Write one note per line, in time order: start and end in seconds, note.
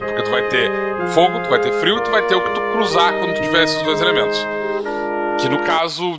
0.00 0.47 G#3
0.00 1.94 G#4
0.00 1.91 C5
0.00 0.96 D#5
0.50 0.97 G3
0.97 1.46 F3
0.97 1.94 F5
1.46 1.95 G#3
1.92 2.44 A#3
1.92 2.90 F4
1.92 3.85 A#4
1.92 2.90 D5
2.45 2.89 G#3
2.89 3.37 G3
2.89 4.83 D#4
2.89 3.84 D#5
3.40 3.86 D#3
3.84 5.78 G#3
3.84 4.59 G#4
3.84 4.80 C5
4.59 4.84 G4
4.83 5.78 D4
4.83 5.78 F4
4.83 5.78 A#4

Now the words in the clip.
Porque tu vai ter fogo, tu vai ter frio e tu vai ter o que tu cruzar quando tu tiver esses dois elementos. Que no caso